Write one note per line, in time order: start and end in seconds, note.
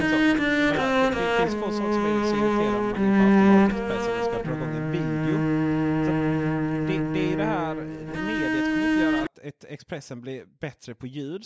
0.00 0.37 D#4
0.38 0.75 D4
0.77 1.12 C4
1.12 1.47 A#3
1.47 2.95 G#3
2.95 3.69 G3
3.70 4.44 A#3
4.44 8.14 D#3
8.14 9.25 D#4